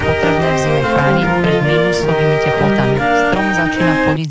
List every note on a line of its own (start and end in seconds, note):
0.00 0.18 D#4
0.00 0.81 G4
0.00 0.39 A#4
0.00 0.81 D#5
0.20 0.41 D4
0.39 0.62 C4
0.39 1.21 C5
0.62 0.83 A#3
0.81 1.03 A3
0.81 1.22 C4
0.81 1.42 F5
1.03 1.24 G3
1.21 1.63 F3
1.21 2.04 F4
1.21 1.42 A#4
1.42 1.63 A4
1.42 1.63 D#5
1.63 2.02 A#3
1.63 3.75 A#4
1.63 2.04 D5
2.02 2.53 D#3
2.02 2.96 G4
2.02 2.98 D#5
2.56 2.96 G3
2.96 3.34 A#3
2.96 3.35 D4
2.96 3.35 F5
3.34 3.75 D#4
3.34 4.16 D#4
3.34 3.76 G5
3.75 4.16 C4
3.75 4.16 C5
3.75 4.16 G#5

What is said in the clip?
potrebné v zime chrániť pred mínusovými teplotami. Strom začína plodiť